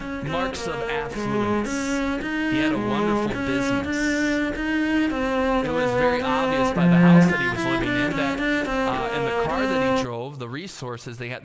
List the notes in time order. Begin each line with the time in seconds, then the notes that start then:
0.00 C#4
0.27 C4
0.55 A#3
1.14 G#3
1.65 C#4
2.21 D#4
2.74 G#3
3.34 C#4
3.84 D4
4.55 D#4
5.10 C4
5.65 B3
6.20 C4
6.75 F3
7.28 F4
7.55 E4
7.83 D4
8.11 C#4
8.38 D4
8.65 C4
8.96 A#3
9.50 C4